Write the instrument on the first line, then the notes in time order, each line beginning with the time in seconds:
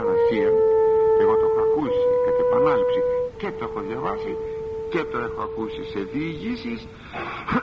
horn
0.00 A#4
0.34 A4
1.85 B4
3.33 A4